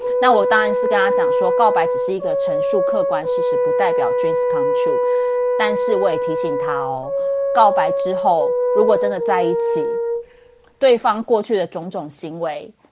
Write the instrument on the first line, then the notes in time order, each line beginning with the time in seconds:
horn
0.00 B4
2.18 C#5
3.23 B4
7.02 C#5
8.37 B4
9.17 A#4